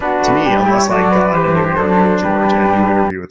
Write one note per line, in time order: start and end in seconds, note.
0.00 0.19 B3
0.00 0.63 D4
0.00 0.44 F#4
0.00 0.66 B4
0.22 0.44 A3
0.44 0.89 G3
0.44 0.88 G4
0.65 0.87 E4
0.65 0.90 C#5
0.89 1.31 F#3
0.89 1.33 F#4
0.89 1.10 A4
0.89 1.33 D5
1.10 1.55 B4
1.31 1.76 E3
1.31 1.77 G4
1.31 2.22 C5
1.55 1.66 A4
1.67 1.75 G4
1.75 2.22 F#3
1.75 3.10 D4
1.75 2.20 A4
2.22 3.10 G3
2.22 3.10 G4
2.22 3.10 B4